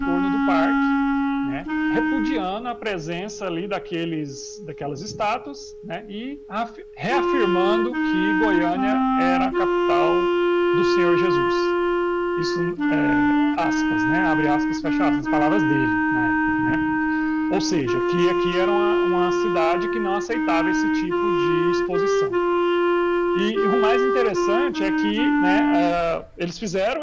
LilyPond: \new Staff \with { instrumentName = "clarinet" } { \time 4/4 \tempo 4 = 74 cis'2 dis'4 gis'4~ | gis'1~ | gis'8. f'4 dis'4 c'4 f'16~ | f'2.~ f'8. d'16~ |
d'8. dis'4. d'8 dis'4~ dis'16~ | dis'2 f'2~ | f'4 dis'4 f'4 g'8 f'8~ | f'4 g'4 f'8 dis'8 d'4 | }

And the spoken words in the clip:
torno do parque né, repudiando a presença ali daqueles, daquelas estátuas, né, e reafirmando que Goiânia era a capital do Senhor Jesus. Isso, é, aspas, né, abre aspas, fecha aspas, as palavras dele na época, né. Ou seja, que aqui era uma, uma cidade que não aceitava esse tipo de exposição. E, e o mais interessante é que né, uh, eles fizeram